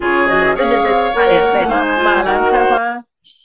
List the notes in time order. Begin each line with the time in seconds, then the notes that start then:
0.00 C#3 F4 G#4 C#5
0.27 F#4 D#5
0.55 C#4 G#4 C#5 F5
0.82 C4
1.14 A#3 A#4 F#5
1.68 G#3 D#4 C5 G#5
1.96 F4
2.24 D#3 F#4 A#4 F#5
2.52 C5